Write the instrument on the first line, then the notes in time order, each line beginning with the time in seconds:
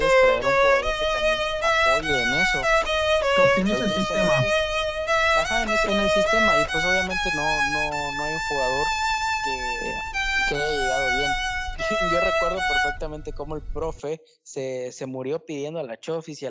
violin
0.00 C5
0.41 C#5
0.82 D#5
1.61 E5
2.02 F#5
2.62 E5
2.85 D#5
3.22 C#5
3.66 D#5
5.07 E5
5.44 F#5
5.67 E5
5.89 D#5
6.26 E5
6.68 F#5
7.10 G#5
7.91 A5
10.13 G5
10.54 F#5
11.78 E5
12.56 F#5